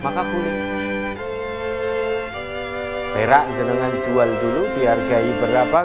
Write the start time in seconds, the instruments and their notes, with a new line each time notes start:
0.00 cello G3, viola D4, violin B4 G5
1.15 cello A3, viola A4, violin C5 F5
2.32 cello B3, viola G4, violin D5
3.44 cello C4, violin C5 E5
4.06 cello A#3
4.62 cello A3, viola C4, violin F5
5.21 viola D4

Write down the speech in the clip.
maka boleh. Perak jenengan jual dulu dihargai berapa